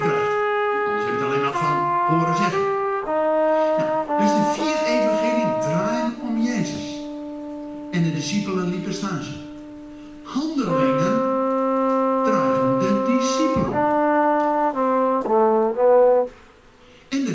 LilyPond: \new Staff \with { instrumentName = "trombone" } { \time 4/4 \tempo 4 = 118 gis'2. f'4~ | f'4 g'4 dis'2 | d'4 dis'2. | d'1~ |
d'1~ | d'4 c'2.~ | c'2. d'4~ | d'4 c'4 a4 b4 | }